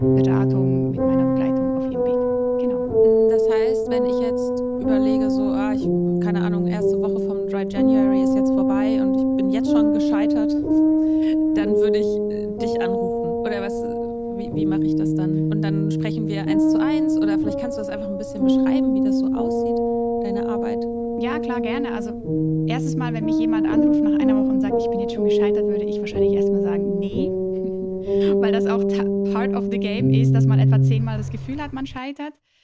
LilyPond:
\new Staff \with { instrumentName = "tuba" } { \time 4/4 \tempo 4 = 62 c4 c'4 b4 a4 | b4 c'4 f4 g4 | c'2 d'4 dis'4 | gis4 ais2 dis4~ |
dis4 dis'4 cis'4 c'4 | ais2. dis4 | dis'8 d'8 c'8 ais8 gis4 g4 | fis4 g2 c4 | }